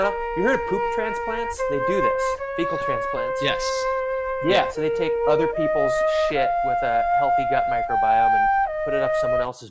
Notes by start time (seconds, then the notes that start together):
0.00 A#4
1.58 C5
2.38 C#5
3.15 C5
4.74 A#4
5.53 D#5
6.33 F5
7.88 G5
8.66 D#5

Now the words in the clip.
don't know. You heard of poop transplants? They do this. Fecal transplants. Yes. Yeah, yeah. So they take other people's shit with a healthy gut microbiome and put it up someone else's